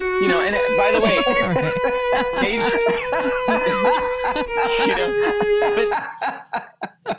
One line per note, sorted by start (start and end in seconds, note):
0.00 0.49 F#4
0.51 1.00 B4
1.00 1.49 C#5
1.50 2.49 B4
2.50 2.99 A#4
2.99 4.46 B4
4.46 4.96 A#4
4.97 5.95 G#4